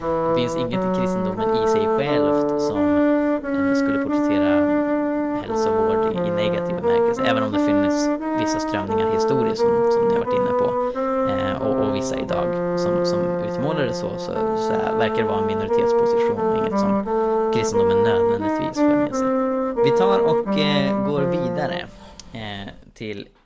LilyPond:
\new Staff \with { instrumentName = "bassoon" } { \time 4/4 \tempo 4 = 88 e4 fis4 a4 d4 | d'4 cis'4 d'2 | a4 f4 ais8 c'8 d'4 | dis'4 a4 ais4 b4 |
c'4 c4 f2~ | f4 a2 ais4 | a8 g8 a4 ais4 dis'8 d'8 | c'4 ais4 g4 f4 | }